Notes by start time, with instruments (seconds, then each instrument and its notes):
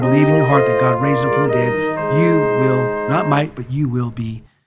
0.00 tuba C4, trombone D#4, horn G4, trumpet D#5
0.29 tuba A#3
0.49 tuba A3, trombone F4, horn C5
0.99 tuba A#3, horn A#4, trumpet D5
1.24 tuba G#3
1.48 tuba G3, trombone D#4, trumpet D#5
1.73 tuba D#3
1.96 tuba G#3, horn G#4, trumpet C5